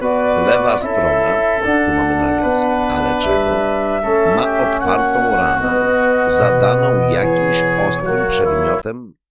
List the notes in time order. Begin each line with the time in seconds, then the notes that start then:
0.00 B3 F#4 B4 D5
0.81 C#4 E4 A4 E5
1.63 D4 F#5
2.42 B3 B4
3.21 G3 E5
4.02 A3 C#4 A4
4.43 G4
4.79 A#3 F#4 F#5
5.60 B3 D#5
6.40 B2
7.20 E3 G#4 C#5
8.00 F#3 A#3 F#4
8.43 E4